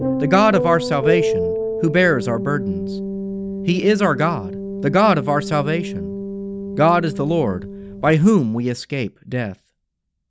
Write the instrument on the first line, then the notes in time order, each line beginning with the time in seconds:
tuba
0.00 C4
0.52 B3
0.99 A3
2.00 G3